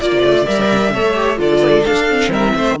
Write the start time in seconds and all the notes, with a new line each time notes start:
0.00 A#3 F4 D5
0.22 A3
0.46 G3 A#4 E5
0.92 A3 A4 C#5
1.14 G4
1.36 D3 F4 A4 D5
1.84 D4 F5
2.09 C4
2.30 G3 A#4 E5
2.55 A3 C5